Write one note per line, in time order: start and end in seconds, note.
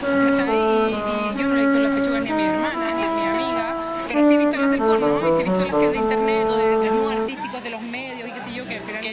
0.01 0.46 C#4
0.46 0.90 A3
0.90 1.33 G#3
1.33 2.24 C#4
2.28 2.72 D#4
2.72 4.09 E4
4.12 4.54 D4
4.54 4.77 C#4
4.77 4.99 A3
4.99 5.20 D3
5.20 5.43 E3
5.45 5.68 F#3
5.70 5.93 D3
5.94 7.29 A3